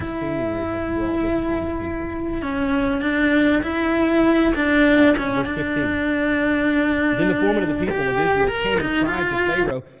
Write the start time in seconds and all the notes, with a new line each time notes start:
0.00 E4
2.41 C#4
3.01 D4
3.62 E4
4.55 D4
5.17 C#4
5.45 D4
7.90 G4
8.48 A#4
8.80 D#4
9.06 F4